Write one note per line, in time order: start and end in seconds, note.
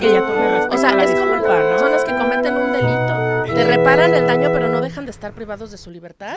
0.00 0.35 A3
0.00 0.33 C4
0.00 0.70 A4
0.00 0.71 F#5
0.33 0.71 B3
0.33 0.68 D4
0.70 1.02 C4
0.70 2.80 E4
0.70 1.40 G4
0.70 1.42 E5
1.02 1.37 B3
1.39 2.07 A3
1.39 2.10 C5
1.39 2.07 F#5
2.07 2.77 B3
2.07 3.14 B4
2.07 2.42 G5
2.44 3.47 F#5
2.80 3.48 B2
2.80 3.50 D#4
3.14 3.49 A4
3.47 4.88 E3
3.47 4.89 B3
3.47 4.88 G#4
3.47 4.87 E5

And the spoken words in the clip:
que ya tome respecto O sea, a la es como ¿no? personas que cometen un delito. Ella Te reparan el daño, pero no dejan de estar privados de su libertad.